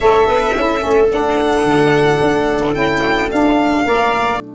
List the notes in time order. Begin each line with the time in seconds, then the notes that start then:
0.00 A3 A4 C#5 E5
0.27 B3 B4
0.57 C#4 E4 A4
0.79 A3 C#4
1.10 D4 F#5
1.64 D3
2.21 D4
2.74 C#4 E4 G5
3.31 D4 F5
3.85 A#3 A#4 D5